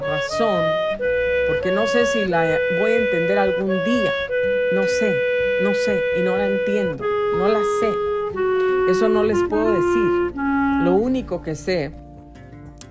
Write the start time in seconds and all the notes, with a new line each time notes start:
0.00 C#5
0.29 D#5
0.99 B4
1.62 C#5
2.29 B4
3.67 C#5
4.29 B4
6.99 G#4
8.33 F#4
9.30 F4
9.49 D#4
9.64 F4
10.33 C#4